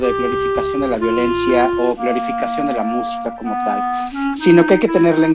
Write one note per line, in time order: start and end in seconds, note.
0.01 0.98 G4
0.98 1.95 F4
1.95 3.40 A#3
3.42 4.11 B3
4.11 4.35 C#4
4.37 4.85 D#4
4.85 5.08 E4
5.08 5.32 D#4